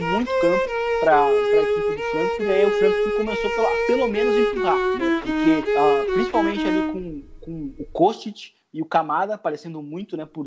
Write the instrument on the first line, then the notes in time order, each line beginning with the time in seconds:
violin
0.00 A#4
0.25 C5
0.67 A#4
1.10 G#4
1.96 A#4
2.39 G#4
3.25 A#4
4.14 G#4
4.56 F#4
5.00 E4
5.25 D#4
5.65 G#4
6.08 F#4
6.33 E4
6.55 D#4